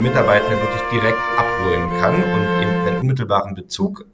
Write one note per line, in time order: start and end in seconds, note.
0.00 0.57 A3
0.00 3.02 F4
0.00 0.57 C5
0.00 0.86 C5
0.57 1.29 A#3
0.57 1.88 D5
0.87 1.87 A#4
1.30 1.88 A#2
1.88 3.02 F3
1.88 3.02 A4
1.88 3.02 C5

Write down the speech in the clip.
Mitarbeitenden wirklich direkt abholen kann und eben einen unmittelbaren Bezug.